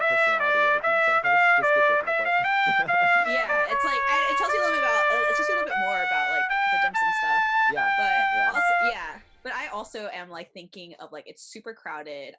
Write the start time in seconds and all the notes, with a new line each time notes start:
0.00 E5
0.39 D5
0.82 E5
1.23 F5
1.61 D5
2.06 E5
2.24 F5
2.43 G5
2.87 F5
3.25 E5
3.47 D5
3.69 C#5
4.47 D5
5.69 F#5
6.49 G5
6.93 A5
7.75 G5
8.54 F5